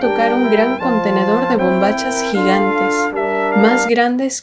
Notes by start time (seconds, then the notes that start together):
0.00 G3 D4 A#4 G5
0.42 E4
0.79 F3 F4 C5 A5
1.57 C4 E4 G5
1.98 A#4
2.34 D4 F4 A4 F5
3.11 G3 D4 A#4 E5
3.51 F5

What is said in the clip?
tocar un gran contenedor de bombachas gigantes, más grandes